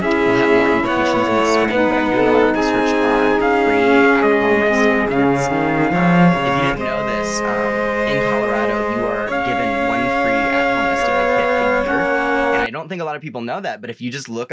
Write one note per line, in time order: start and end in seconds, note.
0.00 0.85 C#4
0.00 1.69 E4
0.00 0.83 G#4
0.00 0.85 E5
0.83 1.26 B3
0.83 1.67 C#5
0.83 2.55 F#5
1.26 1.68 A3
1.69 2.54 B3
1.69 3.81 D#4
1.69 2.11 B4
2.15 2.54 A4
2.54 3.39 C4
2.54 5.92 G#4
2.54 3.39 G#5
3.40 4.22 C#4
3.40 4.22 F5
3.81 4.66 C#4
4.22 5.07 G#3
4.22 5.06 D#5
4.67 5.09 C4
5.08 5.50 C#3
5.08 5.93 C#4
5.08 6.78 F5
5.50 5.91 D#3
5.91 6.33 F3
5.91 11.81 G#4
5.91 6.76 C#5
6.34 6.74 C#3
6.74 9.28 G#3
6.74 9.26 C5
6.74 9.30 D#5
9.26 10.98 C#4
9.26 12.64 C#5
9.26 11.83 F5
11.00 11.85 B3
11.81 12.66 A#3
11.81 12.65 C#4
11.81 12.66 F#5